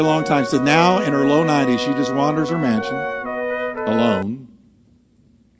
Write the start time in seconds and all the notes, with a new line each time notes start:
0.00 A#3 F#4 C#5 F#5
0.51 B3 B4 D#5
2.47 E5
2.74 A#3 C#5 F#5
3.22 B3 B4 D#5
3.49 B4
3.74 A4 B4 D#5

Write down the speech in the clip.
long time. Said now in her low 90s, she just wanders her mansion alone.